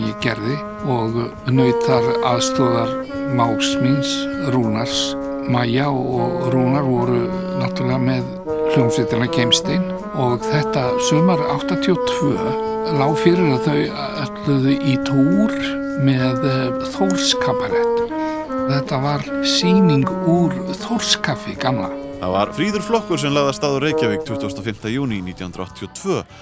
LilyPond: \new Staff \with { instrumentName = "bassoon" } { \time 4/4 \tempo 4 = 78 gis2 ais4 c'4 | cis'2 cis2 | f4 fis2 dis4 | e8 fis8 gis8 a8 b4 cis'8 b8 |
a2 gis4 cis'4~ | cis'4 c'4 cis'8 b8 ais8 dis'8 | c'8 gis8 cis'8 a8 fis4 gis4 | cis4 gis2 dis8 cis8 | }